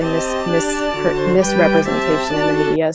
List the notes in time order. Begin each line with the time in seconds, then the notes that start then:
0.00 C4 G4 D#5 A5
0.46 D4 D5
0.92 D3 F#4
1.15 C5
1.37 G3 G4 B4 G5
1.84 C4 E5 A5
2.29 D4 F#4 D5
2.55 A4